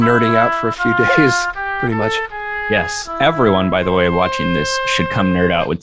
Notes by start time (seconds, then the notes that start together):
0.00 E4
0.77 F4
1.54 G4
1.90 A4
2.30 G#4
3.05 E4
3.80 C5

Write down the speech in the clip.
nerding out for a few days, pretty much. Yes. Everyone, by the way, watching this should come nerd out with